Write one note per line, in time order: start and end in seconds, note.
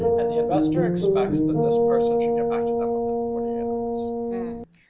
0.00 0.50 A#3
0.50 0.75 D#3
0.75 1.01 F3
1.02 1.27 G3
1.29 1.54 D#3
1.54 4.64 A#3